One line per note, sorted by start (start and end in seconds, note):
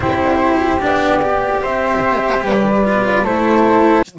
0.00 0.81 C4
0.00 0.79 E4
0.00 1.62 G4
0.00 0.81 C5
0.80 1.62 B3
0.80 1.20 D4
0.80 1.63 D5
1.22 2.84 G4
1.62 2.42 C4
1.62 2.43 C5
1.62 2.44 E5
2.42 3.23 G3
2.42 3.24 B4
2.42 3.25 D5
2.84 3.25 F4
3.23 4.03 A3
3.23 4.03 E4
3.23 4.03 A4
3.23 4.03 C5